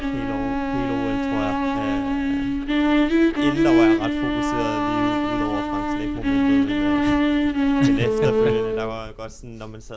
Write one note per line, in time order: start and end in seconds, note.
0.00 2.67 C#4
2.67 3.10 D4
3.10 3.32 E4
3.35 3.55 D4
3.55 3.99 E4
3.99 6.22 D4
6.22 6.67 C#4
6.67 7.54 D4
7.54 7.98 C#4
8.01 8.90 A3